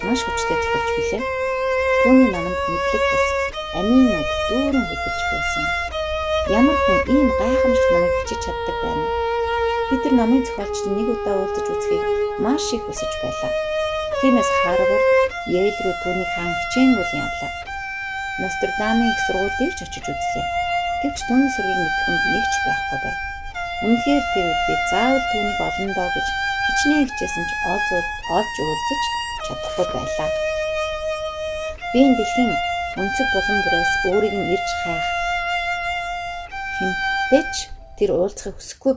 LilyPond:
\new Staff \with { instrumentName = "violin" } { \time 4/4 \tempo 4 = 51 ais'4 c''4 cis''4 dis''4 | f''4 dis''8 cis''8 c''4 ais'4~ | ais'4 gis'2 dis''4 | cis''8 c''8 f''2 g''4~ |
g''4 f''4 g''2 | f''2 g''4 gis''4 | ais''4 dis''2 f''4 | g''4 f''2 g''4 | }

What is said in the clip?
маш хүчтэй цохилж билээ. Түүний наманд мэдлэг бус амийн үг дүүрэн хөдөлж байсан юм. Ямар хүн ийм гайхамшигт намыг бичиж чаддаг байна. Би тэр намын зохиолчд нэг удаа уулзаж үзхийг маш их хүсэж байлаа. Тиймээс Харвард, Йейл рүү түүнийг хаан хичээнгүйл явлаа. Нострадамын их сургууль дээр ч очиж үзлээ. Гэвч түүний сургийг мэдэх хүн нэг ч байхгүй байв. Үнэхээр тэр үед би заавал түүнийг олно доо гэж хичнээн хичээсэн ч олж уулзаж чадахгүй байлаа. Би энэ дэлхийн өнцөг булан бүрээс өөрийг нь ирж хайх хинтээ ч тэр уулзахыг хүсэхгүй